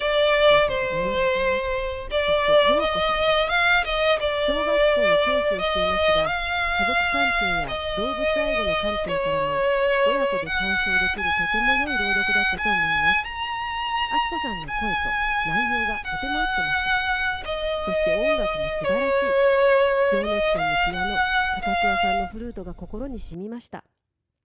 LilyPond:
\new Staff \with { instrumentName = "violin" } { \time 4/4 \tempo 4 = 86 d''4 c''2 d''4 | dis''4 f''8 dis''8 d''2 | dis''4 f''2 dis''4~ | dis''4 cis''2 fis''4 |
gis''4 fis''4 gis''4 ais''4~ | ais''4 gis''2 fis''4~ | fis''4 dis''2 cis''4~ | cis''4 dis''8 f''8 fis''4 f''4 | }